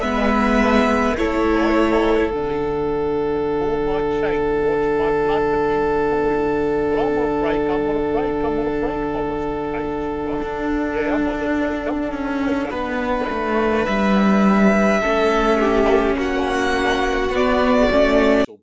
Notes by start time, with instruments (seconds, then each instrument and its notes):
0.00 cello G#3, viola B3, violin B4 E5
1.15 cello A3, viola E4, violin A4 C#5
2.30 cello D3, viola D4, violin F#5
10.41 cello D4
12.12 cello C#4
12.70 cello B3, violin B4
13.29 cello A3
13.85 cello G3, violin E5
15.00 cello A3, viola C#4, violin A4
15.58 violin G4
16.15 cello A#3, violin F#4 F#5
17.30 cello B3, viola B3, violin D5
17.91 cello A3, viola C#4